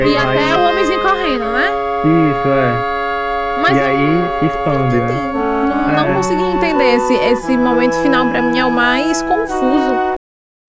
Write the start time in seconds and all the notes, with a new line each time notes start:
0.00 G#3 G#4 C5 D#5
1.37 C#4 C#5 F5
5.32 A3 C#4 F#5
5.70 G#3
6.03 F#3 F#4 A5
6.72 B3 B4
7.40 E3 E4 G#5
8.79 E4
9.47 D#4 F#4 F#5